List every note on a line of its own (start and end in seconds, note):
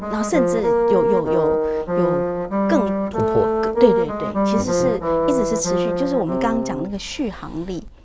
0.00 0.31 G#3
0.32 0.61 F3
0.61 1.23 A#3
1.23 1.85 D#3
1.86 2.49 F3
2.49 3.12 G3
3.12 3.74 A3
3.74 4.05 A#3
4.07 4.33 G#3
4.33 4.64 G3
4.66 4.97 F3
5.00 5.62 E3
5.63 6.25 F3
6.25 6.88 C3